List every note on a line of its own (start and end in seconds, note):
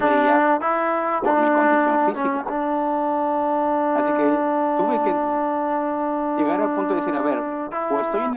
0.00 0.60 D4
0.60 1.22 E4
1.24 2.14 D4
2.14 2.45 C#4
2.48 7.71 D4
7.71 8.33 E4